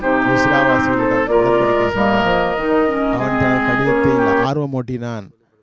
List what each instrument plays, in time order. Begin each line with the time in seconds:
0.00 bassoon C3, clarinet D#4, oboe G4, flute C5
0.66 bassoon C4
0.97 oboe A4
1.26 bassoon A#3, clarinet F4, oboe A#4, flute D5
1.59 bassoon G#3
1.94 bassoon G3, clarinet A#3, flute D#5
2.24 bassoon F3
2.56 bassoon D#3, clarinet D#4
2.87 clarinet C#4
3.18 bassoon G#3, clarinet C4, oboe G#4
3.83 bassoon A#3, clarinet C#4, flute C#5
4.17 oboe G4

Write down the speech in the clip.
இஸ்ராவாசிகளிடம் உடன்படிக்கை செய்தான். அவன் தனது கடிதத்தில் ஆர்வமூட்டினான்